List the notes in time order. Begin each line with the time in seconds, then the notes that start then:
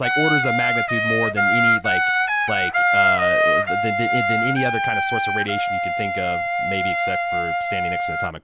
0.02 F#5
0.45 F5
0.88 D#5
1.35 F5
1.84 F#5
2.27 G#5
2.48 F#5
2.73 F5
3.18 D#5
3.66 F5
4.55 G5
5.47 F5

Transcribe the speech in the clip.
like orders of magnitude more than any like like uh than, than, than any other kind of source of radiation you can think of maybe except for standing next to an atomic